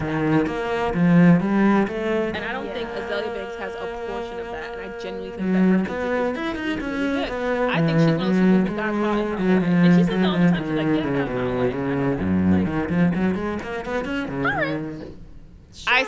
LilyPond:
\new Staff \with { instrumentName = "cello" } { \time 4/4 \tempo 4 = 128 dis4 ais4 f4 g4 | a4 ais2.~ | ais2.~ ais8 fis8~ | fis8 b4 e'8 dis'8 cis'4 b8~ |
b8 e4 fis4 gis4. | fis8 f4 fis8 f8 dis4 cis8 | b,4 cis4 fis,4 dis8 f8 | fis8 gis8 ais8 b8 cis'8 cis8 dis4 | }